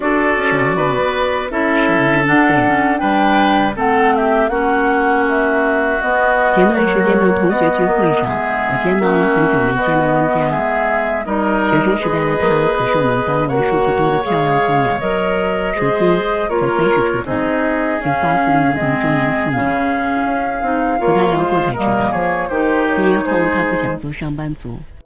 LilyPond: <<
  \new Staff \with { instrumentName = "flute" } { \time 4/4 \tempo 4 = 80 d''2 e''4 fis''4 | g''4 fis''8 e''8 fis''4 e''4 | dis''4 cis''4 dis''4 e''4~ | e''4 dis''4 e''4 dis''4~ |
dis''2 fis''4 f''4 | dis''2 cis''4 dis''4 | f''4 dis''4 f''2~ | f''4 dis''8 cis''8 c''8 cis''8 c''4 | }
  \new Staff \with { instrumentName = "oboe" } { \time 4/4 a'4 b'4 a'2 | b'4 a'8 g'8 fis'2~ | fis'2. gis'4 | fis'2 gis'4 ais'4 |
b'2 cis''2~ | cis''4 c''4 ais'4 gis'4~ | gis'1 | cis''8 c''8 ais'8 gis'8 g'4 gis'4 | }
  \new Staff \with { instrumentName = "clarinet" } { \time 4/4 fis'2 e'4 d'8 cis'8 | d'4 c'4 cis'2 | b4 fis4 b2 | cis'4 b2 dis'4 |
gis'2 fis'4 gis'4 | ais'4 gis'4 f'4 dis'4 | cis'4 c'4 cis'4. dis'8 | f'4 ais4 dis'2 | }
  \new Staff \with { instrumentName = "bassoon" } { \time 4/4 d'8 cis'8 b4 cis'4 d'4 | g4 a4 ais2 | b4 ais4 b8 ais8 gis4 | ais4 b4 gis4 g4 |
gis8 ais8 b4 ais4 gis4 | fis4 gis4 ais4 c'4 | cis'4 gis4 cis4 cis'8 c'8 | ais8 gis8 g8 f8 dis4 gis4 | }
>>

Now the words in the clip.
然后，神就这么废了。前段时间的同学聚会上，我见到了很久没见的温佳。学生时代的她可是我们班为数不多的漂亮姑娘，如今才三十出头，竟发福的如同中年妇女。和她聊过才知道。毕业后，他不想做上班族，